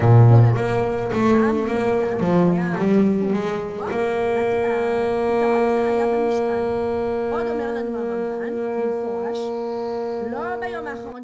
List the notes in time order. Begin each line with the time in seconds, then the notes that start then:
0.00 A#2
0.55 A#3
1.12 A3
1.67 A#3
2.20 F3
2.78 G3
3.33 G#3
3.90 A#3